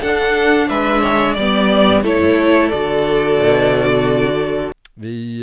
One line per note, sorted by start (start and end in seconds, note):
0.00 0.69 D4
0.00 1.37 D4
0.00 0.67 A4
0.00 0.69 F#5
0.68 1.36 G#3
0.68 1.01 B4
0.68 1.33 E5
1.01 1.35 C#5
1.33 2.03 G3
1.33 2.00 D5
1.33 2.02 D5
1.39 2.04 B3
2.02 2.71 A3
2.02 2.71 E4
2.02 4.72 A4
2.02 2.69 C#5
2.69 4.72 D3
2.69 4.72 F#4
2.69 4.71 D5